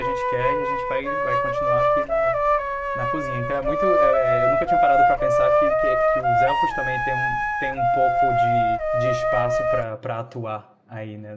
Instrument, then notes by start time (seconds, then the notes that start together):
flute
0.00 B4
1.03 C#5
1.53 D5
2.08 E5
2.33 D5
2.58 C#5
3.63 D5
4.12 E5
4.66 F5
5.18 D5
5.69 D#5
6.22 F5
6.47 A#5
6.70 G#5
7.75 F5
8.79 D#5